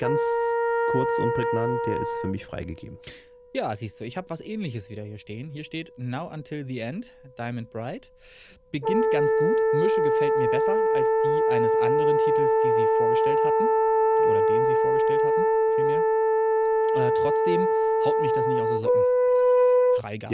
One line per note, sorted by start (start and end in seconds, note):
0.02 2.36 A#4
2.36 8.82 B4
8.82 18.82 A4
18.84 20.01 B4